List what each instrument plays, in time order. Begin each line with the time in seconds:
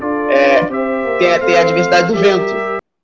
0.00 tuba D4, trombone F4, horn A4, trumpet D5
0.38 horn B4
0.68 tuba C4, trombone G4, horn C5, trumpet E5
1.04 tuba A#3
1.40 tuba A3, trombone C4, trumpet F5
2.12 tuba G3, trombone G4, horn A#4, trumpet E5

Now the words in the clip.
é, tem, tem a diversidade do vento,